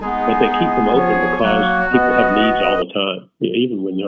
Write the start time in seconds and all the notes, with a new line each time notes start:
0.00 G#3 B3 D#4 G#4
0.92 F3 G#4 C#5
1.41 F#3 A#3 F#4
1.88 B2 B3 D#5